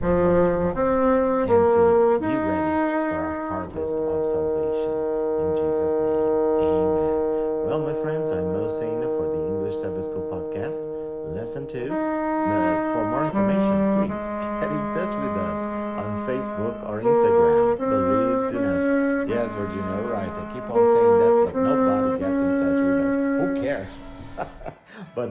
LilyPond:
\new Staff \with { instrumentName = "bassoon" } { \time 4/4 \tempo 4 = 81 f4 c'4 ais4 dis'4~ | dis'4 dis2.~ | dis1~ | dis1 |
dis'2 g4 gis4~ | gis2. ais4 | c'4 cis'4 gis2 | ais4 c'4 cis'2 | }